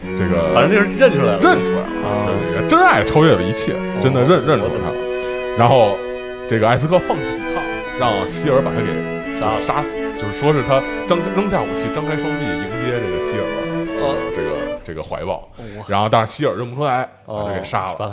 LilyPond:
<<
  \new Staff \with { instrumentName = "violin" } { \time 4/4 \tempo 4 = 130 ais'2 gis'4 a'4 | b'2 cis''2~ | cis''4 dis''2.~ | dis''2. e''8 fis''8 |
g''4 fis''4 e''2~ | e''2 fis''2 | e''2 fis''4. e''8 | d''2 cis''4 b'8 cis''16 d''16 | }
  \new Staff \with { instrumentName = "violin" } { \time 4/4 fis'2 gis'4 fis'4 | e'8 fis'8 gis'4 a'2 | ais'4 b'2.~ | b'2. g'8 a'8 |
b'4. a'8 gis'2 | a'2. b'4~ | b'4 a'2. | b'2 a'2 | }
  \new Staff \with { instrumentName = "viola" } { \time 4/4 cis'1 | b4 e'2. | fis'1~ | fis'2. e'4~ |
e'4 dis'4 b2 | cis'8 d'8 e'8 cis'8 d'2~ | d'4 cis'4 d'4. e'8 | fis'4 e'2 fis'8 d'8 | }
  \new Staff \with { instrumentName = "cello" } { \time 4/4 fis,4 fis4 f4 fis4 | gis4 e4 a2 | fis4 b2.~ | b2. c'4 |
b8 a8 b4 e2 | a8 b8 cis'8 a8 d'8 cis'8 b8 a8 | g4 a4 d4 d'8 cis'8 | b8 a8 gis8 e8 a8 b8 d'8 b8 | }
>>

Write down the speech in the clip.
这个反正就是认出来了，认出来了啊。对对对，真爱超越了一切，真的认哦认出了。他。然后这个艾斯克放弃抵抗，让希尔把他给杀杀死，就是说是他张开扔下武器，张开双臂迎接这个希尔的这个、哦这个这个怀抱。然后但是希尔认不出来，把他给杀了。